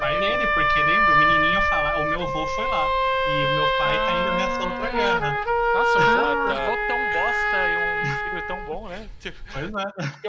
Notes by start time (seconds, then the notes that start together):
0.00 D5
2.19 C5
4.92 A#4
5.20 G#4
5.45 A#4
6.56 G#4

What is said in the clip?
pai dele, porque lembra, o menininho falar, o meu avô foi lá. E o meu pai tá indo nessa Ah. outra guerra. Nossa, um vô, Ah, tá. tão bosta e um filho tão bom, né? Tipo, Pois é.